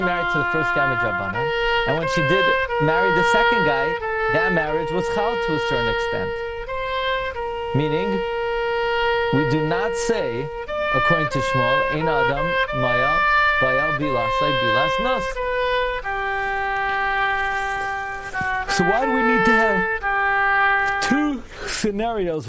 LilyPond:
\new Staff \with { instrumentName = "oboe" } { \time 4/4 \tempo 4 = 90 f'2 ais'4 c''4 | ais'2 a'4 ais'4~ | ais'2 c''4 ais'4~ | ais'1 |
d''4 c''4 ais'8 c''8 d''4~ | d''4 c''2 b'4 | g'2.~ g'8 fis'8 | g'8 a'4. g'2 | }